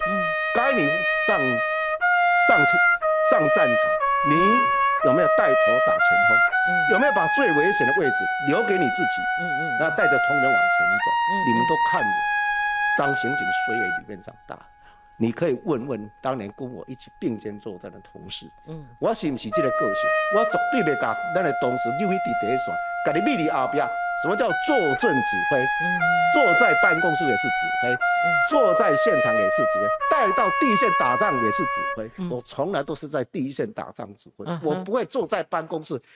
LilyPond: \new Staff \with { instrumentName = "trumpet" } { \time 4/4 \tempo 4 = 60 dis''2 f''4 dis''4 | cis''4 dis''4 f''8 fis''8 gis''4 | fis''2 f''4 ais''4 | gis''4 fis''4 gis''2~ |
gis''2.~ gis''8 dis''8~ | dis''8 f''2.~ f''8~ | f''8 fis''8 gis''4 f''4 fis''4 | f''8 dis''4. cis''2 | }